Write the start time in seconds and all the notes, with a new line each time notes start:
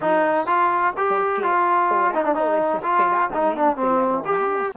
0.01 D#4
0.46 F4
0.96 G4
1.43 F4
2.13 D#4
2.24 D4
2.34 D#4
2.82 F4
3.33 D#4
3.56 D4
3.76 C4
4.25 G4